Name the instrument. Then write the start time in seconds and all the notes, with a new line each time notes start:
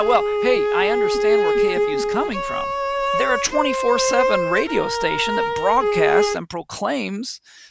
violin
0.00 G#4
2.32 C#5
3.50 C5
4.66 A#4
5.80 G#4